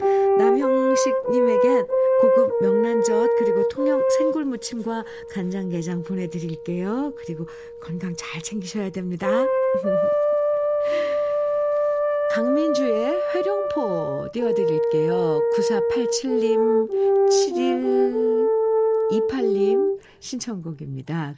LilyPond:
\new Staff \with { instrumentName = "horn" } { \time 4/4 \tempo 4 = 96 g'4 c''4 b'4 c''4 | ais'2 c''4 ais'4~ | ais'1~ | ais'2~ ais'8. c''4 d''16~ |
d''1~ | d''2. ais'4~ | ais'2 a'4 g'4 | f'8 g'8 a'2 g'4 | }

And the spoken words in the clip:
남형식님에겐 고급 명란젓 그리고 통영 생굴무침과 간장게장 보내드릴게요. 그리고 건강 잘 챙기셔야 됩니다. 강민주의 회룡포 띄워드릴게요. 9487님, 7128님 신청곡입니다.